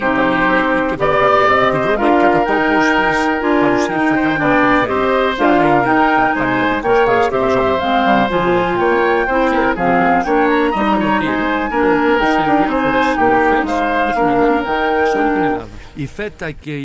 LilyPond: <<
  \new Staff \with { instrumentName = "flute" } { \time 4/4 \tempo 4 = 123 c''2 d''4 dis''4 | f''4 g''2 gis''4 | g''2 dis''4 f''4 | g''4 gis''4 g''8 f''8 e''4 |
f''4 gis''4 g''2 | f''4 g''8 ais''4. gis''4~ | gis''4 g''4 gis''4 g''4 | f''2 g''2 | }
  \new Staff \with { instrumentName = "oboe" } { \time 4/4 g'2 d''4. c''8 | ais'1~ | ais'8 c''8 d''4 c''4. ais'8~ | ais'4 c''4 cis''4 c''4~ |
c''2 cis''4 c''8 ais'8 | gis'4 cis''4 dis''8 cis''8 c''4 | ais'2 c''4 g'4 | c''4 ais'2. | }
  \new Staff \with { instrumentName = "clarinet" } { \time 4/4 dis'2 g'2 | f'4 dis'2 f'4 | dis'4 d'4 g'4 f'4 | dis'2 ais'8 gis'8 g'4 |
c'4 f'2 e'4 | c'4 d'4 dis'2 | d'4 dis'2.~ | dis'4 d'4 dis'4 d'4 | }
  \new Staff \with { instrumentName = "bassoon" } { \time 4/4 c4 c'4 b4 c'4 | d'4 dis'2 d'4 | dis'4 b4 c'4 d'4 | dis'4 gis4 ais4 c'4 |
gis8 g8 f4 ais4 c'4 | f4 ais4 g4 gis4 | ais4 dis'8 d'8 c'4 ais4 | gis4 ais4 dis2 | }
>>